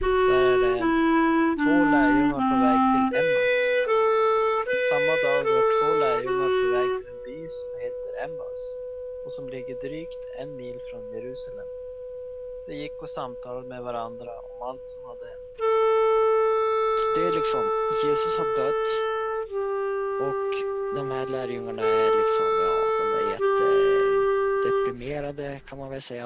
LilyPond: \new Staff \with { instrumentName = "clarinet" } { \time 4/4 \tempo 4 = 77 fis'4 e'4 d'4 c'4 | b'4 a'4 b'4 a'4 | fis'4 b'2.~ | b'1~ |
b'1 | a'1~ | a'4 g'2. | a'2 g'2 | }